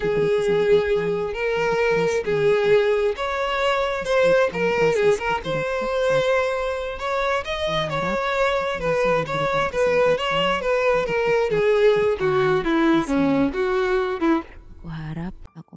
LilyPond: \new Staff \with { instrumentName = "violin" } { \time 4/4 \tempo 4 = 133 gis'2. ais'4~ | ais'4 gis'2 cis''4~ | cis''4 c''4 ais'4 gis'8 ais'8 | c''2.~ c''8 cis''8~ |
cis''8 dis''4 cis''2 b'8~ | b'8 cis''4 b'4 cis''4 b'8~ | b'8 ais'4 gis'4. fis'4 | e'4 cis'4 fis'4. e'8 | }